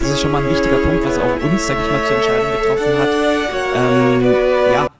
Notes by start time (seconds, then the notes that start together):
0.00 C#4 E4 G#4 C#5
1.04 B3
1.38 A3 C#5 E5
2.06 A4
2.76 D4 D5 F#5
3.48 A#3 F#4 C#5
4.20 B3 B4 D5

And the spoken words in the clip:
ist schon mal ein wichtiger Punkt, was auch uns, sag ich mal, zur Entscheidung getroffen hat. Ähm, ja,